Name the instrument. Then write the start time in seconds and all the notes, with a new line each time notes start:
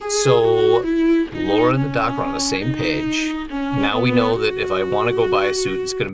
viola
0.00 G#4
0.43 F#4
0.83 E4
1.33 D#4
1.74 C#4
2.60 D#4
3.50 C#4
3.91 B3
4.33 F#4